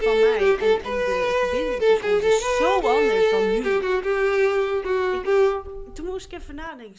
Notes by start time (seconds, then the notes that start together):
0.00 A4
0.38 G4
0.60 A4
0.84 B4
1.79 A4
2.02 G#4
2.22 A4
2.41 B4
2.81 A4
3.63 G4
3.82 F#4
4.02 G4
4.84 F#4
5.25 G4